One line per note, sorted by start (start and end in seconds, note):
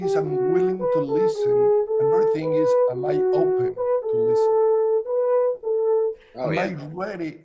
0.00 0.24 G4
0.24 0.78 F#4
0.79 1.06 B4
1.08 1.34 A4
1.34 1.86 G#4
1.86 2.40 A4
2.41 2.93 B4
2.93 3.73 F#4
3.76 4.02 B4
4.02 5.05 A4
5.05 5.59 B4
5.62 6.16 A4